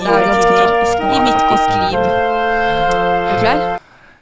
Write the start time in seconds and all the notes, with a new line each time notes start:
0.00 A#4 D5 F5
0.06 A#3
0.97 D#4 D#5 G5
1.91 A3 C5 F5
2.86 F3 A4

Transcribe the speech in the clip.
det er ganske juletider, tragisk nå i mitt faktisk. liv. Er du klar?